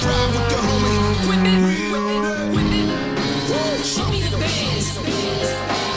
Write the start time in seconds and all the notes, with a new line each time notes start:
0.00 B3
0.28 A#3
0.59 G#3
1.16 F#3
1.76 G#3
2.34 G#2
2.93 C#3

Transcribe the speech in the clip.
Ride with the homie. Whip it. We on it. Whip it. Whoa. Show me the bands.